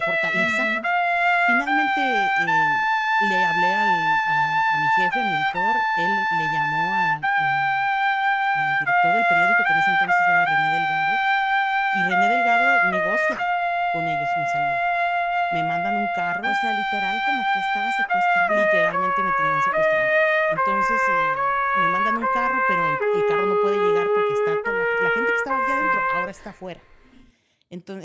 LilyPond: \new Staff \with { instrumentName = "trumpet" } { \time 4/4 \tempo 4 = 73 e''4 f''4 g''4 a''4~ | a''2~ a''16 g''8 a''4~ a''16~ | a''8. g''2 f''4 g''16~ | g''16 f''8 g''2 f''4 dis''16~ |
dis''16 f''2.~ f''8. | g''2 f''8 dis''8 cis''4 | dis''4 c''4 cis''4 c''4 | gis'2 ais'4 c''4 | }